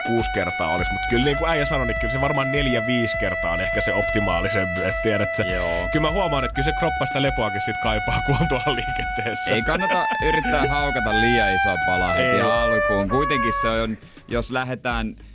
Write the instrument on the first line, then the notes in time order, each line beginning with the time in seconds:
trumpet
0.00 F#5
1.31 E5
6.54 F#5
9.78 A5
10.43 F#5
11.10 G5
11.75 F#5
12.07 E5
12.40 D5
13.09 C#5